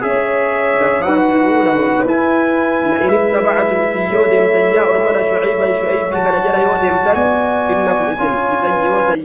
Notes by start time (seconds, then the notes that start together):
0.00 C#4 G#4 E5
0.07 C#5
1.02 D#4 F#4 B4 F#5
2.04 E4 G#5
3.06 G#3 E5
4.10 A3 C#5
6.11 F#3 F#4 A5
7.14 B3 D5 G#5
8.16 C#4 F4 C#5
8.69 B4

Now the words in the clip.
isin lakhaasiruuna hongawo لئن اتبعتم إسن يو ديمتن يا أرمنا شعيبا شعيبي كان جل يو ديمتن isan yoo san